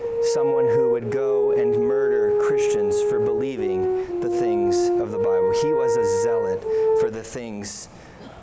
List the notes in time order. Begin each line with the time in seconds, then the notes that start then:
0.00 A#4
1.02 G#4
3.55 F#4
4.08 F4
5.08 A#4
6.61 A4